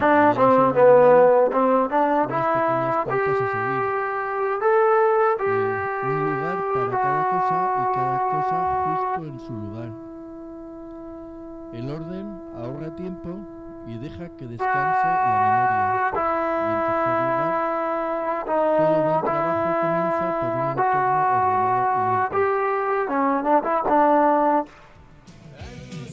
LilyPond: \new Staff \with { instrumentName = "trombone" } { \time 4/4 \tempo 4 = 78 d'8 c'8 b4 c'8 d'8 e'4 | g'2 a'4 g'4~ | g'4 fis'2. | e'1~ |
e'2. fis'4~ | fis'4 e'2. | dis'4 e'2 fis'4~ | fis'4 g'4 cis'8 d'16 e'16 d'4 | }